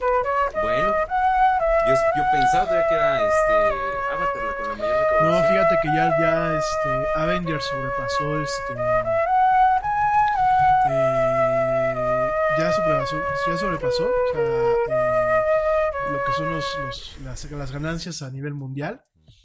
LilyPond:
\new Staff \with { instrumentName = "flute" } { \time 4/4 \tempo 4 = 113 b'8 cis''8 dis''4 fis''4 e''4 | fis''4 e''4 dis''4 cis''4~ | cis''4 dis''4 e''4 fis''8 e''8 | dis''2 cis''2~ |
cis''8 dis''8 e''8 fis''4 gis''4 fis''8~ | fis''8 e''2 dis''4.~ | dis''8 cis''4. b'4 ais'4 | dis''2 cis''2 | }